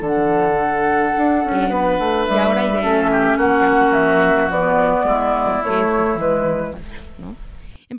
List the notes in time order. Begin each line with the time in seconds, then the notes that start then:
0.00 D3 D4 A4 F#5
1.17 D4
1.44 C#4
1.69 B3 B4
1.99 A3
2.26 G3 E5
2.82 A3 C#4 A4
3.11 G4
3.37 A#3 F#4 F#5
3.93 E5
4.50 B3 D5
5.03 G#3 E4
5.62 A3 C#5
6.16 E3 G#3 B4